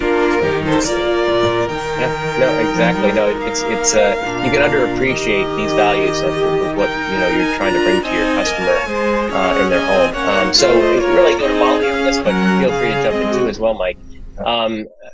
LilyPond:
<<
  \new Staff \with { instrumentName = "violin" } { \time 4/4 \tempo 4 = 142 ais'4. c''8 d''2 | g''1 | f''1 | dis''1 |
g''4. gis''8 ais''4 gis''4~ | gis''2 f''8 fis''8 gis''4 | fis''4 f''8 dis''8 cis''4 dis''4 | f''4 fis''4 f''4 dis''4 | }
  \new Staff \with { instrumentName = "violin" } { \time 4/4 f'4 g'8 a'8 ais'2~ | ais'1~ | ais'1~ | ais'2. g'4 |
ais'2. dis''4~ | dis''8 cis''8 c''4 cis''4 dis''4 | cis''4 c''4 ais'4 gis'4~ | gis'4 ais'4 gis'4. fis'8 | }
  \new Staff \with { instrumentName = "viola" } { \time 4/4 d'4 dis'4 f'2 | dis'1~ | dis'2 d'2 | g'1 |
dis'2 f'4 dis'4 | ais'4 gis'2. | cis'8 dis'8 f'2 dis'4 | cis'2. c'4 | }
  \new Staff \with { instrumentName = "cello" } { \time 4/4 ais4 dis4 ais4 ais,4 | dis2~ dis8 f8 g8 gis8 | ais2 ais,2 | dis1~ |
dis4 dis'4 d'4 c'4 | ais4 gis4 cis'4. c'8 | ais4 a4 ais4 c'4 | cis'4 fis4 cis4 gis4 | }
>>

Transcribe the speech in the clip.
So I'm just saying. yeah, no, exactly. No, it's it's uh, you can underappreciate these values of, of what you know you're trying to bring to your customer uh, in their home. Um, so uh, really go to Molly on this, but feel free to jump in too as well, Mike. Um,